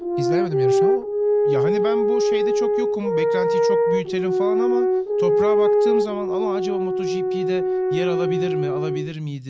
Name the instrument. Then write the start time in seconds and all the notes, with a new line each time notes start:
horn
0.00 F4
0.49 G4
1.01 G#4
3.02 A#4
4.04 F#4
5.05 G#4
6.08 F#4